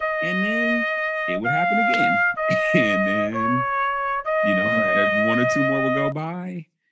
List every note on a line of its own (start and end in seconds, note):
0.00 1.42 D#5
1.43 2.36 F5
2.36 3.30 D#5
3.32 4.24 C#5
4.24 6.12 D#5